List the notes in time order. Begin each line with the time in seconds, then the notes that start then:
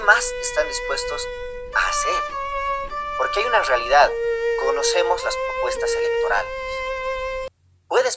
0.00 B4
1.72 D5
2.30 C#5
2.90 D5
4.05 A#4
5.19 C5
5.76 A#4
6.33 C5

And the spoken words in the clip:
más están dispuestos a hacer. Porque hay una realidad, conocemos las propuestas electorales. Puedes